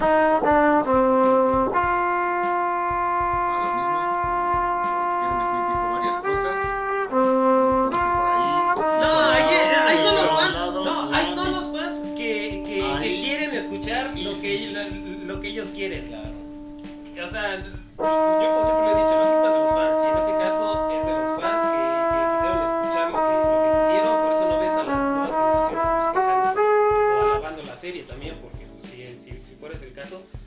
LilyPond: \new Staff \with { instrumentName = "trombone" } { \time 4/4 \tempo 4 = 70 dis'8 d'8 c'4 f'2~ | f'2.~ f'16 g'8.~ | g'16 c'4 f'4 dis'4.~ dis'16~ | dis'16 d'2.~ d'8.~ |
d'1~ | d'4 dis'2.~ | dis'4 e'2 dis'4~ | dis'4 cis'8 dis'8 e'8 fis'8 gis'4 | }